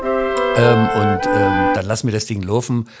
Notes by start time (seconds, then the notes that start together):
0.00 C4 G4 C5 E5
0.33 B3
0.59 A3 A4 F#5
1.18 B3 D4 B4 G5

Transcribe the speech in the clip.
Ähm, und ähm, dann lassen wir das Ding laufen.